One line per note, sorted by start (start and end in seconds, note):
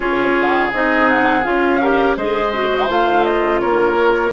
0.00 0.68 C#4
0.00 0.72 F4
0.00 1.81 G#4
0.00 0.72 C#5
0.73 1.45 C4
0.73 1.43 D#4
0.73 1.09 D#5
1.09 1.44 F#5
1.43 2.16 C#4
1.43 1.80 F4
1.43 2.16 F5
1.81 2.17 G4
1.81 2.16 A#4
2.16 2.89 G#3
2.16 2.53 G#4
2.16 3.61 C5
2.16 2.89 D#5
2.53 2.88 F#4
2.88 3.61 A3
2.88 4.31 F4
2.88 3.23 F5
3.23 3.59 D#5
3.60 4.31 A#3
3.60 4.31 A#4
3.60 4.31 C#5